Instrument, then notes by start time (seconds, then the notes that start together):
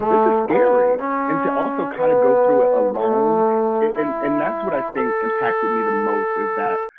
trombone
0.00 A3
0.51 B3
0.98 C#4
1.95 B3
2.96 A3
3.94 E4
4.96 A4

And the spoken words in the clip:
This is scary and to also kind of go through it alone and and that's what i think impacted me the most is that